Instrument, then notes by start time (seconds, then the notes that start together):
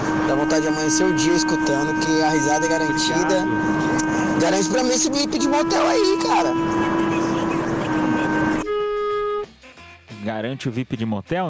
clarinet
0.00 D#4
5.35 E4
7.83 D#4
8.63 G#4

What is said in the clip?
Dá vontade de amanhecer o dia escutando, que a risada é garantida. Garante pra mim esse bip de motel aí, cara. Garante o VIP de motel?